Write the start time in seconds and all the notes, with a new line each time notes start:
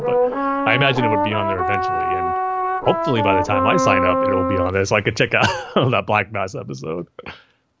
0.00 B3
0.32 C#4
0.99 D4
1.30 E4
1.57 F#4
2.84 E4
3.15 D4
3.47 C4